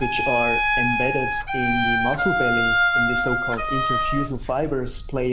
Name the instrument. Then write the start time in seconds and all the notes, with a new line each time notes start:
oboe
0.00 G#5
1.46 G5
2.17 F5
3.56 D#5